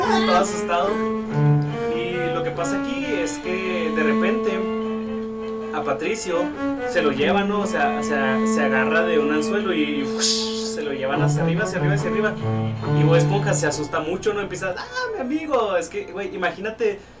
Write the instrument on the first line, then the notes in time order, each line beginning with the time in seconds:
double bass
0.03 A3
0.44 G#3
0.89 A3
1.32 D3
1.71 A#3
2.12 B3
2.58 C#4
3.01 D4
3.43 A3
6.32 D4
6.55 C#4
6.77 B3
6.96 A3
7.18 G3
7.61 A3
11.16 D3
11.36 E3
11.57 F#3
11.77 D3
12.01 A3
12.41 A2
12.86 D3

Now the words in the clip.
todo asustado. Y lo que pasa aquí es que de repente a Patricio se lo llevan, ¿no? O sea, o sea, se agarra de un anzuelo y se lo llevan hacia arriba, hacia arriba, hacia arriba. Y Bob Esponja se asusta mucho, ¿no? Empieza, ah, mi amigo, es que, güey, imagínate,